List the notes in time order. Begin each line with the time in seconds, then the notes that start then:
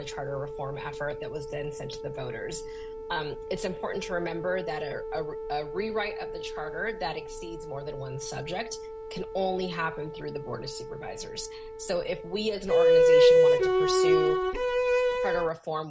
0.00 A4
12.69 B4
13.60 F#4
14.55 B4